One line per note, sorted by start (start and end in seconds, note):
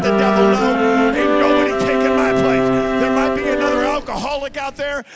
0.00 0.58 G3
0.00 0.57 G4
0.00 0.56 A#4
0.00 0.56 E5
0.56 1.13 A3
0.56 1.13 C4
0.56 1.12 A4
0.56 1.14 F5
1.13 1.69 B3
1.13 1.69 D4
1.13 3.97 G4
1.13 1.69 D5
1.69 2.25 C4
1.69 3.37 C4
1.69 3.37 E5
2.27 2.82 C3
2.82 3.39 C4
3.39 3.95 B3
3.39 3.98 D4
3.39 3.98 D5